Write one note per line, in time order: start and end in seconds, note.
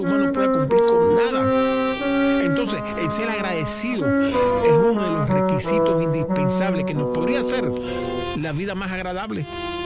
0.00 0.33 C#4
0.34 0.67 C4
0.68 1.29 A#3
1.29 1.95 C4
1.99 2.65 C#4
2.65 3.97 G#3
3.99 4.30 C#4
4.30 4.60 B3
4.60 4.93 A#3
4.93 5.26 G#3
5.27 5.60 F#3
5.63 6.27 E3
6.27 6.92 F#3
6.92 8.24 B2